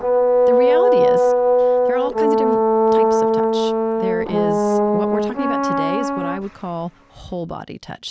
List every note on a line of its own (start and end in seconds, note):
0.00 2.11 B3
2.11 4.26 A3
4.29 5.33 G#3
5.33 6.40 C#4